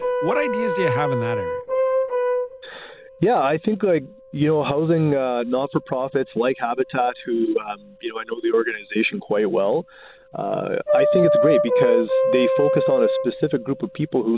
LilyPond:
\new Staff \with { instrumentName = "horn" } { \time 4/4 \tempo 4 = 144 b'1 | c''4 b'4 c''2~ | c''1~ | c''1~ |
c''1~ | c''1~ | c''2 d''2 | b'4 c''2. | }